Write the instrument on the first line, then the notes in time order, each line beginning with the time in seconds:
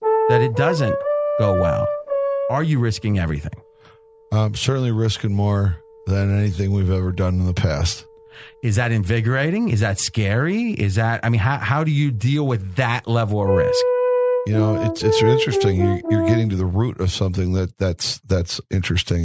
horn
0.01 A4
0.54 B4
0.77 C#5
1.01 D5
2.06 C#5
2.58 A4
13.44 B4
14.53 E4
15.00 A4
15.51 G4
15.78 F4
16.03 E4